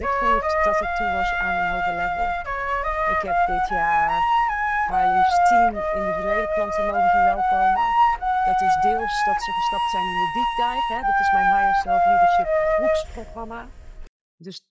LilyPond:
\new Staff \with { instrumentName = "flute" } { \time 4/4 \tempo 4 = 147 cis''4 dis''4 f''2~ | f''2 cis''4 dis''4 | f''8 fis''8 gis''4 ais''4 gis''4 | fis''4 f''4 dis''2~ |
dis''4 f''4 fis''4 ais''4 | fis''2 gis''4 ais''4~ | ais''2. g''4~ | g''4 f''4. dis''4. | }